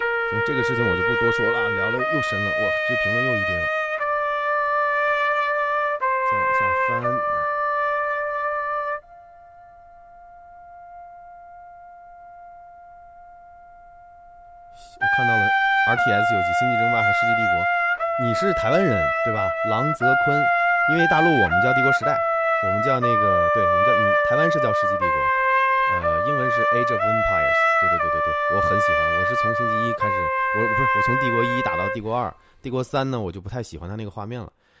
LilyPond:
\new Staff \with { instrumentName = "trumpet" } { \time 4/4 \tempo 4 = 60 ais'2 dis''2 | d''2 c''4 d''4~ | d''4 f''2.~ | f''2. g''4 |
f''2 e''2 | f''4 g''8 f''8 e''4 d''4~ | d''4 c''4 d''4 e''4 | d''2 c''2 | }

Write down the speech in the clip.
行，这个事情我就不多说了，聊了又深了，哇，这评论又一堆了，再往下翻。我看到了 R T S 游戏《星际争霸》和《世纪帝国》，你是台湾人对吧？郎泽坤，因为大陆我们叫帝国时代，我们叫那个，对我们叫你台湾是叫世纪帝国，呃，英文是 Age of Empires。对对对对对，我很喜欢，我是从星际一开始，我我不是我从帝国一打到帝国二，帝国三呢我就不太喜欢它那个画面了，